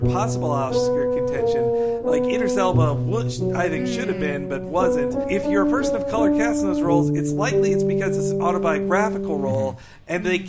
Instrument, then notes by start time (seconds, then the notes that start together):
tuba
0.00 B2
0.70 B3
1.37 A#3
2.03 B3
2.72 B2
3.38 F#3
4.79 B3
5.13 C#4
5.43 D4
5.80 C#4
6.16 D4
6.84 D3
7.50 G3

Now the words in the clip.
possible Oscar contention, like Idris Elba, which I think should have been mm. but wasn't. If you're a person of color cast in those roles, it's likely it's because it's an autobiographical mm-hmm. role and they mm-hmm.